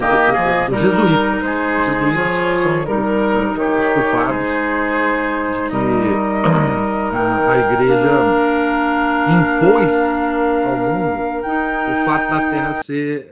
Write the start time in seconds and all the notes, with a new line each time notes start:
0.00 D#3 A#3 G4 D#5
0.33 F3 G#4
0.69 G3 D#4 A#4
1.41 G#3 G#4 C5
2.13 F3 F4 C#5
2.85 G3 D#4 A#4
3.54 D#3 G4 C#5
4.28 G#3 G#4 C5
5.69 G3 A#4 D#5
7.12 D#3 G5
7.85 A#3 D4 F5
11.42 D#4 G5